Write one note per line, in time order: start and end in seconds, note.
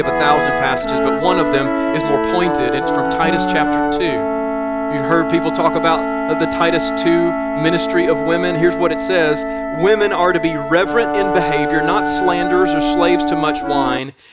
0.00 0.80 E3
0.00 0.81 B3
0.00 0.81 G#4
0.00 2.38 E5
0.81 1.21 A3
0.81 1.21 C#4
0.81 13.99 A4
1.21 1.58 B3
1.21 1.62 D4
1.58 1.98 C#4
1.58 2.82 E4
2.01 2.41 A3
2.38 2.79 D3
2.38 3.98 F#5
2.79 3.19 E3
2.79 2.97 D4
2.97 3.17 C#4
3.21 3.62 F#3
3.21 4.01 D4
3.63 4.02 D3
4.01 10.82 A3
4.01 10.80 C#4
4.01 10.81 E5
10.80 12.38 D3
10.80 13.60 D4
10.80 13.99 F#5
12.38 13.58 D4
13.60 13.99 C#4
13.60 13.99 E4